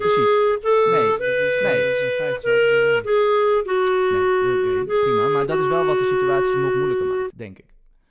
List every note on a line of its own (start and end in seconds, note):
0.00 0.58 G#4
0.62 1.19 A4
1.19 2.40 B4
2.43 3.03 A#4
3.04 3.64 G#4
3.65 4.86 F#4
4.86 5.47 G#4
5.48 7.29 F#4